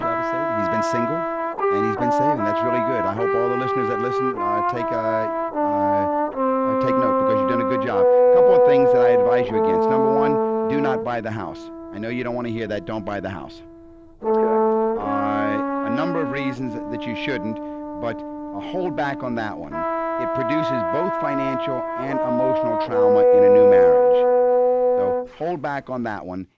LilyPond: \new Staff \with { instrumentName = "trombone" } { \time 4/4 \tempo 4 = 76 e'2 g'8 d'8 e'4 | g'4. f'8 e'4 d'4 | c'2 b2 | a2 e'2~ |
e'2 a4 cis'4~ | cis'4 d'2.~ | d'4 e'2. | dis'4 b2. | }